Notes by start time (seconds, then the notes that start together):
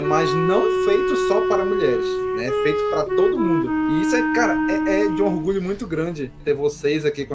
0.00 F#4
2.44 G#4
3.06 F#4
3.34 E4
3.64 D#4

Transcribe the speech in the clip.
Mas não feito só para mulheres, né? Feito para todo mundo. E isso é, cara, é, é, de um orgulho muito grande ter vocês aqui com